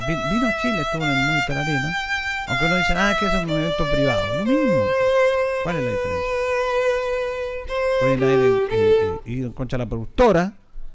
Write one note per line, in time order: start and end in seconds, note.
0.00 0.99 E5
0.99 1.49 F5
1.49 2.46 G5
2.46 2.94 F5
2.94 3.44 E5
3.48 4.45 D5
4.45 5.67 C5
5.67 7.65 B4
7.67 8.17 C5
8.18 8.68 G4
8.69 9.19 A4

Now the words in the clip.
Vino a Chile, estuvo en el Movistar Arena. Aunque uno dice, ah, que es un evento privado. Lo mismo. ¿Cuál es la diferencia? Pueden haber eh, eh, ido en contra de la productora